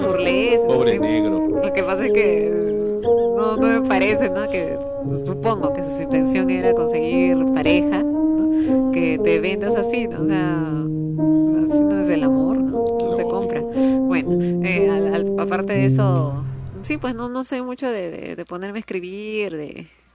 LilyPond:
\new Staff \with { instrumentName = "tuba" } { \time 4/4 \tempo 4 = 118 cis'8 c'8 ais4 dis'4 cis'4 | gis2 ais4 c'4 | cis'2 cis4 cis'4 | c'4 ais4 c'4 d'4 |
dis'4 c'4 gis4 ais4 | dis2 dis'4 d'4 | c'4 ais2 c'4 | f4 g2 c4 | }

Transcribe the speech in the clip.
me burlé. Pobre negro. Lo que pasa es que no, no me parece, ¿no? Que supongo que su intención era conseguir pareja, ¿no? Que te vendas así, ¿no? O sea, así no es el amor, ¿no? No se compra. Bueno, eh, al- al- aparte de eso, sí, pues no, no sé mucho de, de, de ponerme a escribir, de...